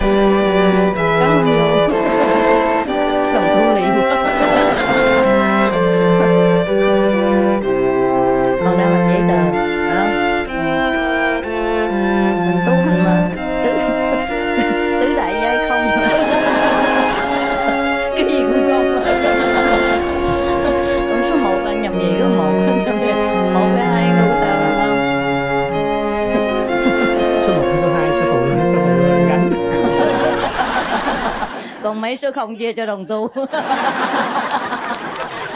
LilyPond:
<<
  \new Staff \with { instrumentName = "violin" } { \time 4/4 \tempo 4 = 63 d''4 e''8 d''8 c''4 d''4 | e''4 f''8 e''8 d''2 | c''2 f''4 g''4 | a''2 f''2 |
g''4 gis''4 f''4 dis''4 | f''4 cis''2 dis''4~ | dis''4 f''2 dis''4 | f''8 dis''8 cis''4 c''4 ais'4 | }
  \new Staff \with { instrumentName = "flute" } { \time 4/4 b'2 a'4 g'4~ | g'4 c''2 b'4 | g'4 a'2 c''4~ | c''2. ais'4~ |
ais'4 gis'2 fis'4 | f'2. ais'4 | gis'2.~ gis'8. fis'16 | f'1 | }
  \new Staff \with { instrumentName = "horn" } { \time 4/4 g'4 gis'4 e'4 d'4 | c'8 d'8 c'4 a'4 g'8 f'8 | e'4 f'2 e'4 | f'4~ f'16 c'16 d'8 dis'4 f'4 |
dis'2 cis'2 | c'4 cis'2. | c'4 cis'2~ cis'8 c'8~ | c'4. ais4 a8 cis'4 | }
  \new Staff \with { instrumentName = "cello" } { \time 4/4 g8 fis8 e4 a4 b4 | c'8 b8 a8 g8 f4 g4 | c4 f4 d'4 c'8 ais8 | a8 g8 f4 c'4 d'4 |
dis'4 c'4 cis'2 | a4 ais2 fis4 | gis8 fis8 f8 dis8 cis4 gis4 | a4 ais4 f4 ais,4 | }
>>